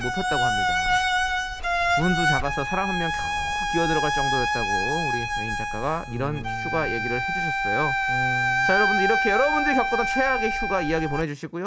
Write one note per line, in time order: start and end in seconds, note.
0.00 1.60 F#5
1.63 2.01 F5
2.01 2.41 F#5
2.44 6.43 G#5
6.43 11.23 G5